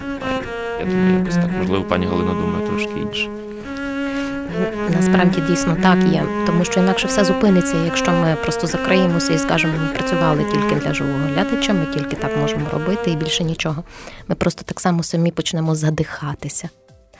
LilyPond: \new Staff \with { instrumentName = "cello" } { \time 4/4 \tempo 4 = 143 cis'8 c'8 ais4 fis4 f8 fis8 | gis1~ | gis8. cis'2 a8 gis8 fis16~ | fis8. cis'4 fis4 gis4 ais16~ |
ais8. c'4 cis'4 c'4 ais16~ | ais8. c'4 cis'4 dis'8 cis'8 c'16~ | c'8. gis4 cis'2~ cis'16~ | cis'4 a4 ais2 | }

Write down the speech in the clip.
Маємо. Я думаю, якось так. Можливо, пані Галина думає трошки інше. Насправді дійсно так є, тому що інакше все зупиниться, якщо ми просто закриємося і скажемо, ми працювали тільки для живого глядача, ми тільки так можемо робити і більше нічого. Ми просто так само самі почнемо задихатися.